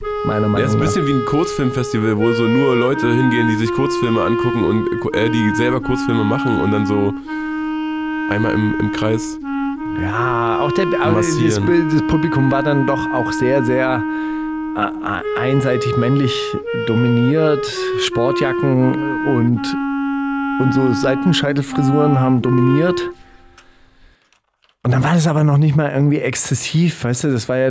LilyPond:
\new Staff \with { instrumentName = "clarinet" } { \time 4/4 \tempo 4 = 83 gis'2. ais'4 | dis'4 f'2 dis'4 | cis'2 dis'2~ | dis'4 cis'8 dis'8 f'2 |
dis'1~ | dis'4 gis'2 ais'4 | gis'8 fis'8 f'4 dis'4 cis'4~ | cis'2 c'4 f'4 | }